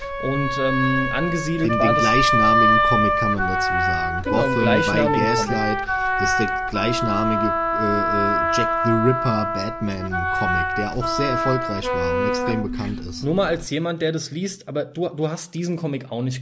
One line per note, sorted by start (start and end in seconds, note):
0.00 1.67 C#5
1.67 3.36 D5
3.36 4.21 F#4
4.25 5.05 B4
5.05 5.46 A4
5.46 5.86 G4
5.86 6.71 F#4
6.73 10.09 E4
10.09 10.94 F#4
10.99 11.81 E4
11.81 12.66 B3